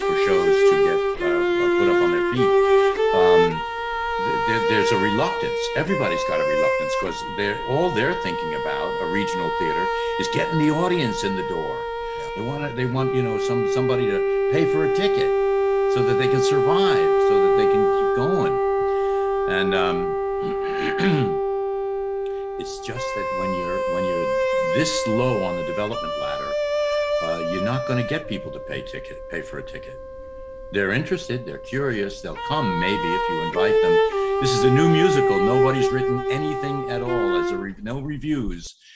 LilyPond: \new Staff \with { instrumentName = "violin" } { \time 4/4 \tempo 4 = 51 g'4 f'4 g'8 a'8 ais'4~ | ais'4 c''4 ais'2~ | ais'2. g'4~ | g'1~ |
g'2.~ g'8 c''8~ | c''2 d''2 | c''2.~ c''8 ais'8~ | ais'8 a'8 g'2~ g'8 f'8 | }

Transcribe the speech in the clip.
for shows to get uh, uh put up on their feet. Um, th- there's a reluctance. Everybody's got a reluctance because they're all they're thinking about a regional theater is getting the audience in the door. Yeah. They want they want you know some somebody to pay for a ticket so that they can survive, so that they can keep going. And um, It's just that when you're when you're this low on the development ladder, uh, you're not going to get people to pay ticket pay for a ticket. They're interested, they're curious, they'll come maybe if you invite them. This is a new musical. Nobody's written anything at all as a re- no reviews.